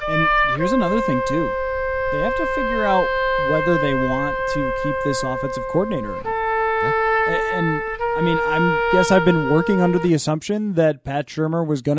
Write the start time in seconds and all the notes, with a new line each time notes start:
0.00 D5
0.58 C5
6.24 A4
7.99 A#4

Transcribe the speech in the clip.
And here's another thing too. They have to figure out whether they want to keep this offensive coordinator or not. Yeah. And I mean, I'm guess I've been working under the assumption that Pat Shurmur was going